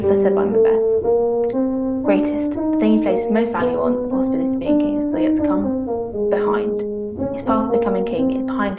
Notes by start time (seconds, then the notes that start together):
0.01 G3
0.51 A3
1.03 A#3
1.52 C4
2.03 D4
2.56 D#4
3.07 A#3
3.59 B3
4.10 C4
4.65 D4
5.12 D#4
5.38 D4
5.63 C4
5.87 A#3
6.13 G#3
7.18 C#4
7.46 C4
7.69 A#3
8.17 C4